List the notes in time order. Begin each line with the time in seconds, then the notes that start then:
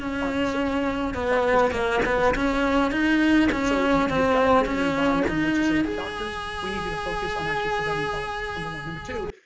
0.00 C#4
1.14 B3
1.71 A#3
2.05 B3
2.35 C#4
2.91 D#4
3.51 C#4
4.09 C4
4.65 C#4
5.28 D#4
5.84 G#4